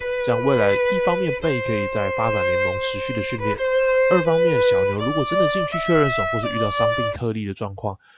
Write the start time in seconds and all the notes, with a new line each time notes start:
0.00 B4
1.42 C5
3.39 B4
3.58 C5
4.25 B4
4.99 D5
5.71 E5
6.43 D5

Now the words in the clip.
这样未来一方面贝可以在发展联盟持续的训练，二方面小牛如果真的禁区确认手或是遇到伤病特例的状况，